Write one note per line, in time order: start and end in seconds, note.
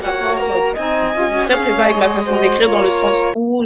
0.00 0.74 A#3
0.00 0.75 F#4
0.00 0.39 C#5
0.00 0.36 F#5
0.36 0.73 A#4
0.36 0.73 A#5
0.73 1.14 C4
0.73 1.13 D#4
0.73 1.47 D#5
0.73 1.49 G#5
1.13 1.85 C#4
1.13 1.29 F4
1.29 1.48 F#4
1.49 2.23 G#4
1.49 2.24 C#5
1.49 1.86 F5
1.85 2.59 G#3
1.85 2.62 D#5
2.23 2.60 F#4
2.23 2.60 C5
2.59 3.33 A#3
2.59 3.34 F4
2.59 3.34 A#4
2.59 3.34 C#5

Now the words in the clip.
rapport de très présent avec ma façon d'écrire dans le sens où